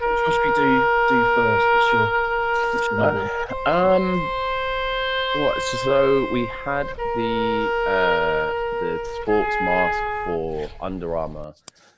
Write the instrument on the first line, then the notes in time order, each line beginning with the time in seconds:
oboe
0.00 A#4
3.48 C5
6.98 A#4
9.26 G#4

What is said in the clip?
What should we do do first? What's your what's your number? Uh, um, what? So we had the uh, the sports mask for Under Armour